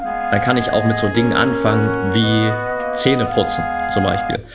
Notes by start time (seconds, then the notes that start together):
0.00 G#3 B3 G#4 F5
0.58 D#5
1.11 A#3 C#4 C#5
1.64 F#4
2.19 B3 D#5
2.76 A#3
3.01 B3
3.27 G#3 G#4 F5